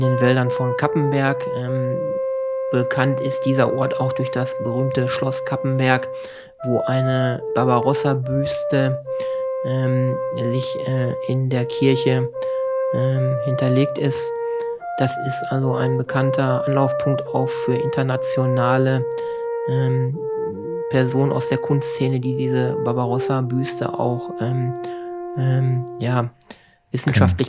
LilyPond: \new Staff \with { instrumentName = "horn" } { \time 4/4 \tempo 4 = 73 c''8 b'8 a'8 b'8 c''2~ | c''1 | e''4 a'4 d''4 c''4~ | c''2 ais'4 c''4 |
d''4 ais'4 f''4 ais'8 c''8 | d''4 ais'4 c''4 ais'4~ | ais'8 a'8 ais'2 a'4 | g'8 f'2.~ f'8 | }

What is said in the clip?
den Wäldern von Kappenberg. Ähm, bekannt ist dieser Ort auch durch das berühmte Schloss Kappenberg, wo eine Barbarossa-Büste ähm, sich äh, in der Kirche ähm, hinterlegt ist. Das ist also ein bekannter Anlaufpunkt auch für internationale ähm, Personen aus der Kunstszene, die diese Barbarossa-Büste auch ähm, ähm, ja, wissenschaftlich